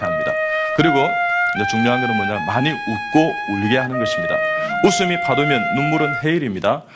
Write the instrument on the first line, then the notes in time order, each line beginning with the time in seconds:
trumpet
0.00 D#5
0.78 F5
1.55 G5
2.33 G#5
3.91 D#5
4.67 F5